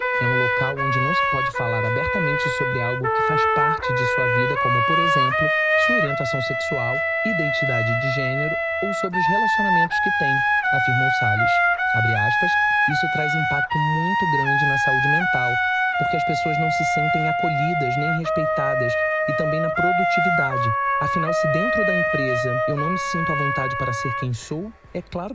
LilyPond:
\new Staff \with { instrumentName = "trumpet" } { \time 4/4 \tempo 4 = 79 b'4 cis''4 b'2 | a'4 b'4 cis''4 dis''4 | e''1 | a''4 gis''4 fis''4 f''8 fis''8 |
gis''4 fis''4 ais''4 gis''4 | fis''4 f''2. | dis''2 f''4 cis''4 | dis''2 cis''2 | }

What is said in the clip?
É um local onde não se pode falar abertamente sobre algo que faz parte de sua vida, como, por exemplo, sua orientação sexual, identidade de gênero ou sobre os relacionamentos que tem, afirmou Salles. Abre aspas, isso traz impacto muito grande na saúde mental, porque as pessoas não se sentem acolhidas nem respeitadas e também na produtividade. Afinal, se dentro da empresa eu não me sinto à vontade para ser quem sou, é claro